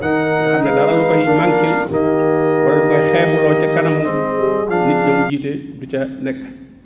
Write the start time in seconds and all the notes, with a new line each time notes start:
0.00 D#3 D#4 A#4 F#5
0.62 G#3 B4 F5
1.24 A#3 D4 A#4
1.87 D#3 A#3 G4 D#5
4.02 G#3 C4 G#4
4.39 G3
4.68 F3 D4 F5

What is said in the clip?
nga xam ne dara lu koy mànkil wala lu koy xeebuloo ca kanamu nit ña mu jiite du ca nekk.